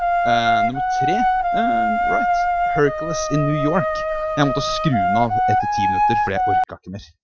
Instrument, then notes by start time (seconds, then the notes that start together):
flute
0.00 F5
0.73 F#5
1.42 F5
2.83 D#5
4.91 F5
5.28 F#5
5.59 G#5
6.33 F#5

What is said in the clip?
Uh, nummer tre, uh, right. Hercules in New York. Jeg måtte skru den av etter ti minutter, fordi jeg orka ikke mer.